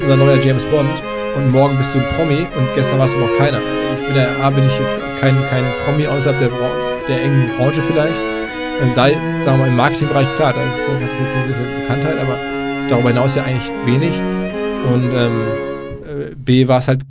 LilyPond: <<
  \new Staff \with { instrumentName = "violin" } { \time 4/4 \tempo 4 = 120 cis''4 dis''2 f''4~ | f''4 dis''4 cis''4 dis''4 | f''4 dis''4 f''2 | fis''4 dis''4 gis''2 |
fis''2 gis''2 | fis''2 gis''4 f''4~ | f''1 | dis''2 cis''2 | }
  \new Staff \with { instrumentName = "violin" } { \time 4/4 gis'4. ais'8 c''4 cis''4~ | cis''4 c''4 ais'4 gis'4~ | gis'4 c''4 cis''2~ | cis''4 b'2 cis''4~ |
cis''4 b'2. | cis''4 b'8 a'8 gis'2~ | gis'2. ais'4~ | ais'4 gis'8 fis'8 f'2 | }
  \new Staff \with { instrumentName = "viola" } { \time 4/4 f'4 dis'4 gis'2~ | gis'4. fis'8 f'4 dis'4 | cis'8 c'16 cis'16 gis'2. | fis'2 e'2~ |
e'4 dis'4 e'2~ | e'4 dis'2 cis'4~ | cis'1~ | cis'4 c'4 gis2 | }
  \new Staff \with { instrumentName = "cello" } { \time 4/4 cis'4 c'4 gis4 cis'4~ | cis'4 gis4 ais4 c'4 | cis'4 gis4 cis'4 b4 | ais4 b4 e'8 dis'8 cis'8 b8 |
a4 b4 e4 e'4 | ais4 b4 c'4 cis'4~ | cis'4 cis4 cis'8 c'8 ais8 gis8 | fis4 gis4 cis2 | }
>>